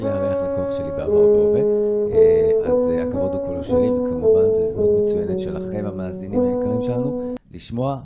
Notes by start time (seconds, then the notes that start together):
0.01 C#4
1.05 G#3
2.11 A3
2.65 B3
3.13 C#4
3.69 B3
4.21 A3
4.76 G#3
5.26 F#3
6.33 B3